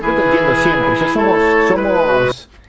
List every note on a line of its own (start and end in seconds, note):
0.00 1.15 E3
0.00 2.04 E4
0.00 1.17 G#4
0.00 1.18 B4
1.15 1.73 A3
1.15 1.75 A4
1.15 1.75 C#5
1.75 2.32 G#3
1.75 2.32 B4
2.04 2.32 F#4